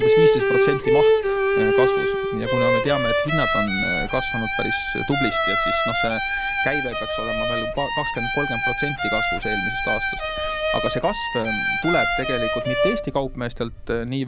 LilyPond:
\new Staff \with { instrumentName = "violin" } { \time 4/4 \tempo 4 = 147 a'4 g'4 a'4 g'4~ | g'2 c''4 d''4 | e''4 fis''4 g''2~ | g''8 f''8 e''4. f''8 g''4~ |
g''4 dis''2 ais''4 | g''2 f''4 g''4~ | g''4 dis''2 ais''4 | g''4 f''4 dis''4 d''4 | }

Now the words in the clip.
umbes viisteist protsenti maht eh, kasvus ja kuna me teame, et hinnad on eh, kasvanud päris tublisti, et siis noh, see käive peaks olema veel kakskümmend, kolmkümmend protsenti kasvus eelmisest aastast. aga see kasv tuleb tegelikult mitte Eesti kaupmeestelt nii